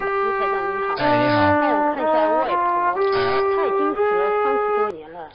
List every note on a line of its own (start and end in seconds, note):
0.00 0.98 G4
0.98 1.97 D4
1.97 2.46 D#4
2.47 2.95 F4
2.95 3.93 G4
3.94 4.90 G#4